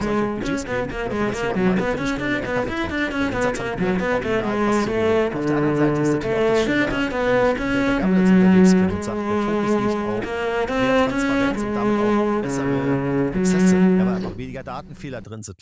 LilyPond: \new Staff \with { instrumentName = "cello" } { \time 4/4 \tempo 4 = 135 gis4 cis'8 b8 ais8 gis8 ais8 fis8 | b8 cis'8 d'8 b8 e'8 d'8 cis'8 b8 | ais8 fis8 b8 a8 gis4 a4 | d2 a4 d'8 cis'8 |
b4 cis'4 fis2 | gis2. ais4 | c'4 cis'4 gis2 | cis2 fis2 | }